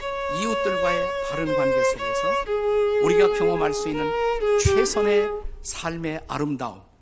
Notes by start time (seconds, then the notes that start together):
0.00 C#5
1.46 C5
1.98 C#5
2.45 G#4
3.92 A#4
4.40 G#4
4.65 G4
4.93 G#4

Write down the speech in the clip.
이웃들과의 바른 관계 속에서 우리가 경험할 수 있는 최선의 삶의 아름다움,